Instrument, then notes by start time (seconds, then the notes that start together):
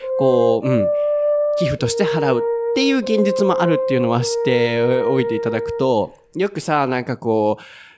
horn
0.00 C5
0.61 D5
1.79 A#4
3.00 C5
4.18 A#4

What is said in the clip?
こう、うん、寄付として払うっていう現実もあるっていうのは知っておいていただくと、よくさ、なんかこう、